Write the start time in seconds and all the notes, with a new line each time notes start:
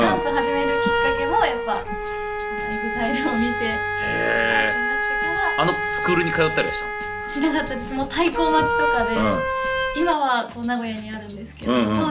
0.00 A#4
1.85 G#4
8.33 A#4
9.24 C5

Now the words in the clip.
ダンスを始めるきっかけもやっぱあのエグザイルを見てファンになってから。あのスクールに通ったりはしたの？しなかったです。もう太鼓待ちとかで、うん今はこう名古屋にあるんですけど、うんうん。